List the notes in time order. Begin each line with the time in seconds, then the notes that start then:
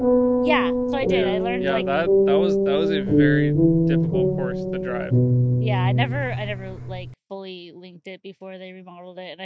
0.00 B3
1.05 F#3
2.04 G3
3.08 D3
3.55 E3
4.11 F#3
5.10 B2